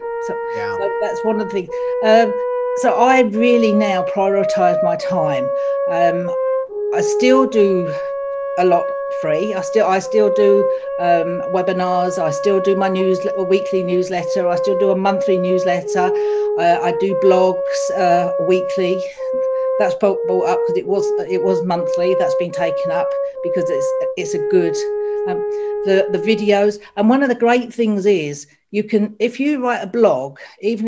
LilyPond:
\new Staff \with { instrumentName = "horn" } { \time 4/4 \tempo 4 = 72 ais'2 b'2 | cis''4 dis''4 cis''4. c''8 | gis'4 cis''2. | c''4 cis''2.~ |
cis''4 c''4 cis''4 gis'4 | ais'8 c''8 cis''2 c''4 | ais'4 gis'8 ais'8 c''4 cis''4 | c''4 gis'2. | }